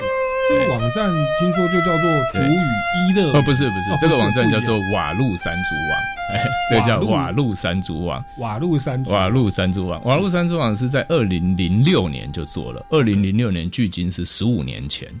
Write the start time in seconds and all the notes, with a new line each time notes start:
0.00 C5
0.79 D#5
1.53 E5
2.34 F5
3.08 G#5
5.40 G5
6.16 F5
6.92 G5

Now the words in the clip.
是这个网站听说就叫做主语一乐哦，不是不是，这个网站叫做瓦路山竹网，哎，这个叫瓦路山竹网。瓦路山瓦路山竹网，瓦路山竹网是在二零零六年就做了，二零零六年距今是十五年前。